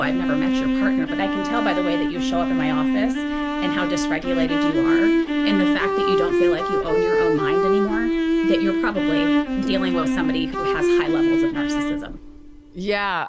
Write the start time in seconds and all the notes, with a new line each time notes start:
0.00 C4
1.07 D4
2.13 C4
3.14 D4
4.23 C4
4.48 D4
4.72 E4
5.28 D4
5.79 G4
6.29 F4
6.58 G4
6.87 A4
7.37 G4
7.88 E4
8.95 D4
9.44 C4
10.53 G4
10.78 F4
11.06 E4
11.53 D4